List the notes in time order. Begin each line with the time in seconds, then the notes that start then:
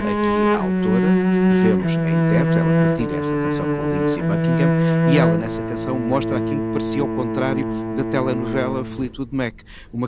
0.00 G#3
0.59 F#3
1.83 E3
2.98 D3
4.20 E3
5.42 A2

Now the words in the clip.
aqui a autora, vemos a intérprete, ela partilha essa canção com o Lindsey Buckingham e ela nessa canção mostra aquilo que parecia ao contrário da telenovela Fleetwood Mac, uma